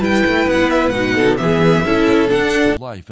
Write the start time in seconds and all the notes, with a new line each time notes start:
0.00 G3 E4 B4 G5
0.25 A3
0.46 B3 F#5
0.70 E5
0.89 B2 D#4 F#5
1.15 A4
1.37 E3 B3 G#4 E5
1.84 C#4 E4 A4
2.28 D4 F#5